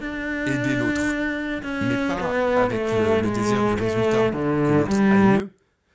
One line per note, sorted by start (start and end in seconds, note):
0.00 1.62 D4
1.63 2.17 C#4
2.20 2.71 B3
2.71 3.24 A3
3.24 3.78 G#3
3.79 4.32 A3
4.32 4.86 D3
4.87 5.40 G3